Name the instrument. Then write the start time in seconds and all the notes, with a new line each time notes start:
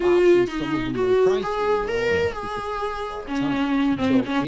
viola
0.00 F4
0.47 D#4
0.94 F#4
1.42 G#4
1.88 A#4
2.32 G#4
3.27 C#4
3.97 C4
4.25 C#4